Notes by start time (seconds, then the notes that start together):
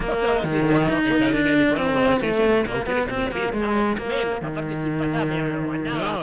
0.00 A#3
0.43 D#3
0.89 D#4
1.32 D4
1.76 C4
2.21 A3
2.66 A#3
2.86 B3
3.09 C4
3.31 A#3
3.53 G#3
3.97 A#3
4.41 D#3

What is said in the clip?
No, no, sí. Jugado yo- en Jardines del Hipódromo con presencia, a usted le cambió la vida. No, no, tremendo. Aparte, si empataba, Peñarol o ganaba.